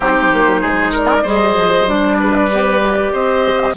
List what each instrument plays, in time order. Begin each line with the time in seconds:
0.00 bassoon C4, clarinet D#4, oboe G4, flute C5
0.33 bassoon A#3
0.60 bassoon G#3, oboe G#4
0.92 oboe A#4, flute D5
1.23 bassoon G3, clarinet G#4, oboe C5, flute D#5
1.57 bassoon F3
1.86 bassoon G3, clarinet D4, flute D5
2.19 oboe B4
2.50 clarinet G4
3.12 bassoon C4, oboe C5, flute D#5